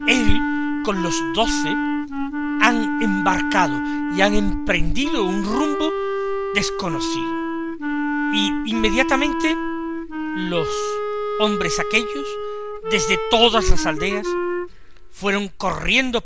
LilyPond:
\new Staff \with { instrumentName = "clarinet" } { \time 4/4 \tempo 4 = 131 d'2 e'4 d'4~ | d'8 cis'8 d'2.~ | d'2. e'4 | g'2. e'4~ |
e'4 d'2 e'4~ | e'2 dis'4 gis'4~ | gis'1 | a'4. fis'8 dis'8 gis'16 fis'16 f'4 | }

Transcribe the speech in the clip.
él con los doce han embarcado y han emprendido un rumbo desconocido. Y inmediatamente los hombres aquellos, desde todas las aldeas, fueron corriendo